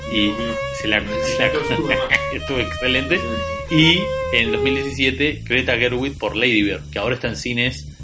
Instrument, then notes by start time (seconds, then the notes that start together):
violin
0.00 C#5
1.05 C5
1.57 A#4
1.83 C5
2.10 C#5
2.38 D#5
3.13 C#5
3.69 C5
3.80 A#4
3.94 C5
4.42 G#4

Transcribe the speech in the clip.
y se la, se la- Estuvo excelente. Excelente. Y en el 2017 Greta Gerwig por Lady Bird, que ahora está en cines,